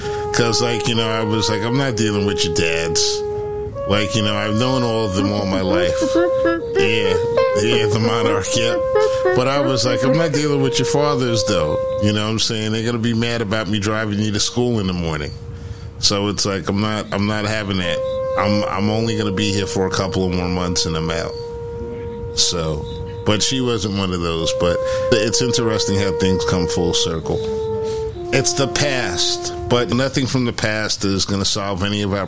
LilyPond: \new Staff \with { instrumentName = "horn" } { \time 4/4 \tempo 4 = 64 gis'4 ais'4 gis'2 | cis''2 c''4 ais'4 | gis'8 ais'8 c''4 cis''8 c''8 ais'4 | c''4 ais'2.~ |
ais'2. c''4 | ais'1~ | ais'2 c''4 ais'4~ | ais'4 a'4 f'2 | }